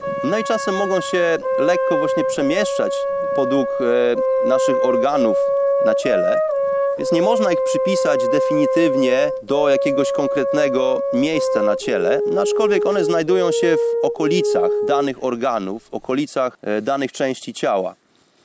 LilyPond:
\new Staff \with { instrumentName = "horn" } { \time 4/4 \tempo 4 = 127 cis''2. c''4~ | c''4 cis''2.~ | cis''8. c''2 cis''4~ cis''16~ | cis''8. dis''4 cis''4 c''4~ c''16~ |
c''1 | cis''1 | c''4 gis'2. | ais'2 gis'2 | }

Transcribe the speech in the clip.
no i czasem mogą się lekko właśnie przemieszczać podług e, naszych organów na ciele, więc nie można ich przypisać definitywnie do jakiegoś konkretnego miejsca na ciele, no aczkolwiek one znajdują się w okolicach danych organów, w okolicach e, danych części ciała.